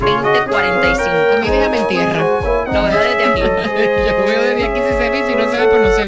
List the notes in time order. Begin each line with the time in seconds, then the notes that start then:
0.00 C#3 F4 G#4 C#5
0.23 F#4 D#5
0.45 C#4 G#4 C#5
0.52 F5
0.75 C4
0.97 A#3 A#4 G5
1.42 G#3 D#4 C5 G#5
1.69 A#3 C#5
1.91 C4 G#4 D#5
2.14 G#3 F#4 C5
2.41 A#3 E4 C#5
2.65 C4 D#4 D#5 F#5
2.90 C#4 G#4 E5
3.16 C#5
3.37 F#3 A4 D#5
3.63 G#3 G#4 C5
4.59 C#4 C#5 E5
5.30 B3
5.56 A3 A4 F#5